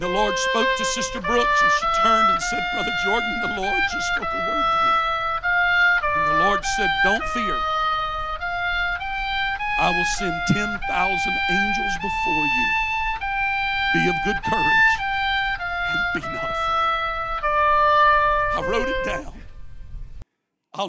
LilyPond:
\new Staff \with { instrumentName = "oboe" } { \time 4/4 \tempo 4 = 100 c''2 d''4 e''4 | f''2 g''8 f''8 e''4~ | e''4 f''4 d''4 g''4 | dis''2 f''4 g''4 |
gis''4 f''4 g''2 | a''2 g''2 | a''4 g''4 f''4 e''4~ | e''4 d''2 c''4 | }